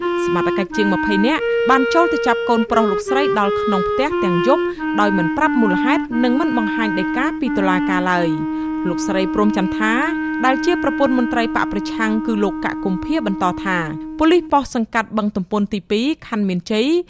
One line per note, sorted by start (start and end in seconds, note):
0.00 0.67 F4
0.69 1.36 D#4
1.36 2.68 A#4
2.68 3.02 G#4
3.05 3.39 G4
3.39 4.07 G#4
4.07 4.74 F4
4.75 5.39 D#4
5.39 6.07 D4
6.08 7.41 D#4
7.41 8.08 D4
8.10 14.50 D#4